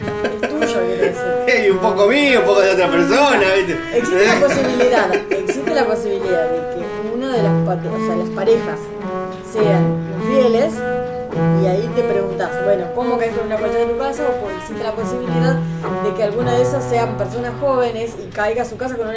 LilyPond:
\new Staff \with { instrumentName = "double bass" } { \time 4/4 \tempo 4 = 106 gis4 ais4 b4 fis4 | b4 cis'4 dis'8 e'8 fis'8 fis8 | gis2 ais4 b4 | gis4 e4 a4 gis4 |
fis4 e4 a4 b4 | e4 ais4 b4 ais8 gis8 | ais4 b8 dis'8 gis8 fis8 e4 | fis4 b,2. | }